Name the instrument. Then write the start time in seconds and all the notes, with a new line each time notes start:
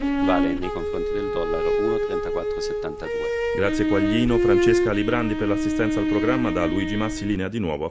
viola
0.00 C#4
0.62 G#4
3.04 A#4
3.65 D#4
4.29 F4
4.91 D#4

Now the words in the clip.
vale nei confronti del dollaro 1,3472. Grazie Quaglino, Francesca Librandi per l'assistenza al programma, da Luigi Massi linea di nuovo a